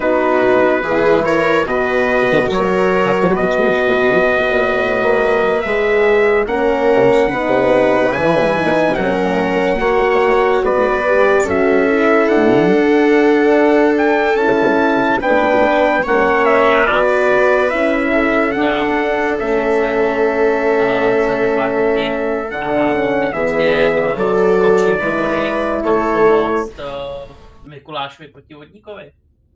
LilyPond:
<<
  \new Staff \with { instrumentName = "trumpet" } { \time 4/4 \tempo 4 = 72 b'4. cis''8 dis''4 cis''4 | dis''2~ dis''8. e''4 fis''16~ | fis''4.~ fis''16 gis''4 fis''4~ fis''16~ | fis''8. d''4 e''4 fis''4~ fis''16~ |
fis''8. g''8 a''4 g''4 fis''8 e''16~ | e''16 d''4 e''4 fis''4 e''8.~ | e''2. fis''4 | e''4 d''2 cis''4 | }
  \new Staff \with { instrumentName = "viola" } { \time 4/4 fis'4 gis'8 ais'8 b'4 ais'4 | b'2.~ b'8. ais'16~ | ais'8. b'2 ais'4 cis''16~ | cis''8. b'4 a'2~ a'16~ |
a'2~ a'16 b'4 cis''8.~ | cis''16 b'4. a'2~ a'16~ | a'1 | gis'4 a'4 b'4 a'4 | }
  \new Staff \with { instrumentName = "horn" } { \time 4/4 dis'4 e'4 fis'2~ | fis'2~ fis'8. gis'4 cis'16~ | cis'8. dis'4 e'8 dis'8 cis'4 fis'16~ | fis'4~ fis'16 g'8 fis'8 e'4 d'8.~ |
d'4~ d'16 e'4 d'4 cis'8.~ | cis'16 fis'4 e'4 d'4 cis'8.~ | cis'2. d'8 cis'8 | b4 fis'4 e'2 | }
  \new Staff \with { instrumentName = "bassoon" } { \time 4/4 b4 e4 b,4 fis4 | b,2 ais8. gis4 ais16~ | ais8. b4 e4 fis4 ais16~ | ais8. b4 cis'4 d'4~ d'16~ |
d'4~ d'16 cis'4 b4 ais8.~ | ais16 b4 cis'4 d'4 a8.~ | a2. d4 | e4 fis4 gis4 a4 | }
>>